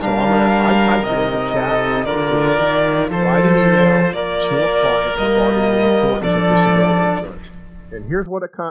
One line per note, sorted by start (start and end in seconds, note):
0.00 1.02 G3
0.00 1.03 D4
0.00 1.54 A#4
0.00 1.03 F5
1.02 2.05 C3
1.02 2.06 D#4
1.02 2.05 D#5
1.54 2.05 A4
2.05 2.57 D3
2.05 5.16 F4
2.05 3.09 A#4
2.05 3.08 D5
2.59 3.09 D#3
3.09 4.12 F3
3.09 4.13 A4
3.09 4.13 C5
4.12 5.15 A#3
4.12 6.21 A#4
4.12 5.16 D5
5.16 6.20 G3
5.16 6.20 A#3
5.16 6.20 D#5
6.20 7.23 F3
6.20 7.24 D4
6.20 7.25 A4
6.20 7.26 D5